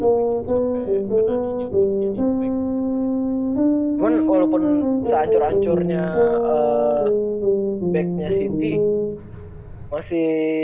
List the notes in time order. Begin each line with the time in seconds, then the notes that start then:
0.00 A#3
0.47 B3
0.86 G3
1.09 A3
1.27 B3
1.72 G3
2.17 C4
3.56 D4
3.98 D#4
4.62 D4
4.81 C4
5.05 A#3
5.25 A3
5.50 G3
5.68 F3
6.13 A#3
6.99 G#3
7.41 G3
7.80 F3
8.27 G3
8.49 D#3
8.70 G#3